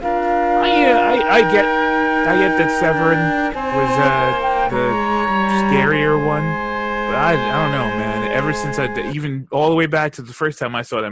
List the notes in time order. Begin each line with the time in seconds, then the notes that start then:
0.00 D4 F4 A#4 F5
1.15 D#4 G5
2.93 D4
3.53 C4 C5 G#5
4.13 A#3
4.41 G5
4.69 G#3 C#5 A#5
5.28 G3
5.88 G#3 C5 G#5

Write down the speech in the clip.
I uh, I I get I get that Severen was uh the scarier one, but I I don't know, man. Ever since I even all the way back to the first time I saw that